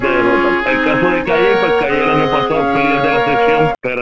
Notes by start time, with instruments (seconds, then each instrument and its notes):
0.00 bassoon C#4, clarinet F4, oboe G#4, flute C#5
0.62 bassoon C4, clarinet D#4, flute G#5
1.24 bassoon A#3, clarinet A#4, oboe C#5, flute F#5
1.86 bassoon C4, clarinet G#4, oboe D#5
2.49 bassoon C#4, oboe C#5, flute F5
3.10 bassoon A#3, clarinet A#4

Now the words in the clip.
de derrotar. El caso de Calle, pues Calle el año pasado fue líder de la sección, pero